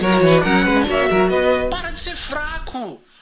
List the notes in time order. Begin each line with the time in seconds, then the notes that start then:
0.00 F#3 F#4 A#4 C#5
0.21 E3 B4
0.41 F#3 C#4 A#4 F#5
0.64 G#3 B4
0.85 A#3 F#4 C#5 E5
1.10 F#3 A#4
1.29 B3 B4 D#5